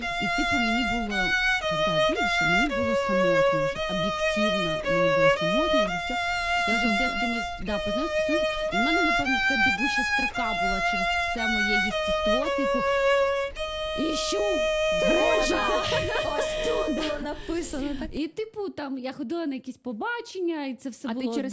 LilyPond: \new Staff \with { instrumentName = "violin" } { \time 4/4 \tempo 4 = 112 f''2 fis''4 dis''4 | f''4 cis''2 dis''4~ | dis''4 cis''4 dis''4 f''4~ | f''2~ f''16 dis''4.~ dis''16~ |
dis''16 f''4 g''4 gis''4 f''8.~ | f''4~ f''16 fis''4 dis''4 cis''8.~ | cis''4~ cis''16 dis''2~ dis''8.~ | dis''1 | }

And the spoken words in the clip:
І типу мені було. Та да, більше мені було самотньо вже об'єктивно. Мені було самотньо. Я вже хотіла, я вже хотіла з кимось да, познайомити стосунки. І в мене, напевно, така бігуща строка була через все моє єстіство, типу. Іщу Божа! Ось тут було написано. І, типу, там я ходила на якісь побачення, і це все А ти було через